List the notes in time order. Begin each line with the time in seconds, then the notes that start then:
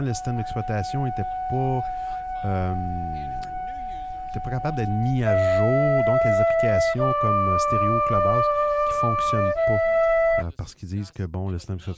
0.00 F#5
5.23 E5
6.97 D5
9.55 E5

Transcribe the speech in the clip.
le système d'exploitation n'était pas, euh, était pas capable d'être mis à jour. Donc, il y a des applications comme Stereo Clubhouse qui ne fonctionnent pas. euh, parce qu'ils disent que bon, le système